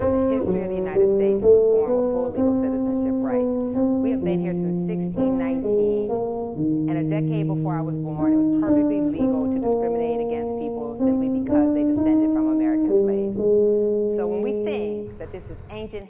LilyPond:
\new Staff \with { instrumentName = "tuba" } { \time 4/4 \tempo 4 = 128 c'4 fis4 g4 a4 | b4 c'2 b4 | c'4 f2 c'4 | gis4 ais4 dis2~ |
dis4. dis'4 d'4 c'8~ | c'8 ais2. c'8~ | c'8 d'4 dis'2 g8~ | g8 gis2.~ gis8 | }